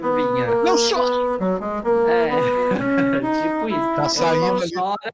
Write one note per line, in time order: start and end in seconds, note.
0.01 0.46 B3
0.46 0.92 A#3
0.92 1.38 B3
1.39 1.59 F#3
1.59 1.83 G#3
1.83 2.28 A#3
2.28 2.75 B3
2.78 3.22 C#4
3.22 3.68 D#4
3.69 4.15 E4
4.16 4.61 B3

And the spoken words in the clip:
eu vinha. Não chora! É, tipo isso. Tá saindo ali,